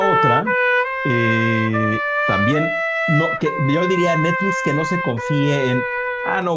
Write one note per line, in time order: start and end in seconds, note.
0.00 0.43 A4
0.45 0.84 B4
0.84 1.70 C5
1.72 2.53 D5
2.53 3.39 E5
3.44 5.16 C5
5.17 6.42 B4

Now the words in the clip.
otra, eh, también, no, que yo diría Netflix que no se confíe en, ah, no,